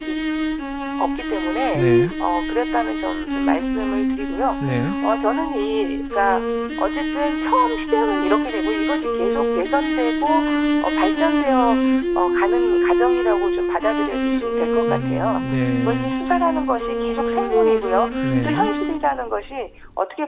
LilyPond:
\new Staff \with { instrumentName = "viola" } { \time 4/4 \tempo 4 = 101 dis'4 cis'4 dis'4 f'8 dis'8~ | dis'4. cis'8 c'4 cis'4~ | cis'2~ cis'16 ais4 dis'8.~ | dis'4~ dis'16 d'4 dis'4 ais8.~ |
ais16 dis'4 d'4 dis'8 d'8 c'8.~ | c'16 f'2. d'8 c'16~ | c'16 ais4 c'2~ c'8.~ | c'16 ais4~ ais16 a8 ais8 c'8 d'4 | }